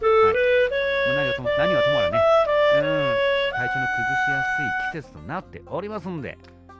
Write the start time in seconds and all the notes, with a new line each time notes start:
0.01 A4
0.33 B4
0.70 C#5
1.44 D5
2.11 E5
2.46 D5
2.81 C#5
3.52 F#5